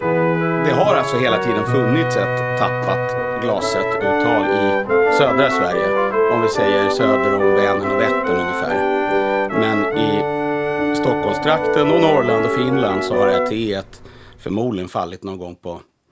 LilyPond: <<
  \new Staff \with { instrumentName = "trumpet" } { \time 4/4 \tempo 4 = 142 b'2 cis''2 | dis''1~ | dis''8 e''4 fis''4 g''4 f''8~ | f''8 e''4 d''4 c''4 d''8~ |
d''8 e''4 d''4 e''4 fis''8~ | fis''8 g''2 e''4 fis''8~ | fis''1 | e''2 fis''8 e''8 d''8 e''8 | }
  \new Staff \with { instrumentName = "horn" } { \time 4/4 gis'2. ais'4 | b'1~ | b'8 a'2 b'4 a'8~ | a'8 g'8 a'8 b'4 a'4 g'8~ |
g'2.~ g'8 a'8~ | a'8 g'4 b'4 a'4.~ | a'2. b'4~ | b'4 a'8 g'8 fis'2 | }
  \new Staff \with { instrumentName = "trombone" } { \time 4/4 b4 e'2 fis'4~ | fis'1~ | fis'8 e'4 d'2 c'8 | d'8 e'8 fis'8 g'8 f'8 e'4 d'8~ |
d'8 c'4 b4 c'4.~ | c'8 d'2 cis'4 d'8~ | d'1~ | d'4 cis'2 b4 | }
  \new Staff \with { instrumentName = "tuba" } { \time 4/4 e2 cis4 fis4 | b,2.~ b,8 b8~ | b8 cis'4 d'4 g4 a8 | b8 c'4 g4 a4 b8~ |
b8 c'4 g4 c'8 b8 a8~ | a8 b4 g4 a4 d8~ | d4. d'4 cis'8 b8 a8 | g4 a4 ais4 b4 | }
>>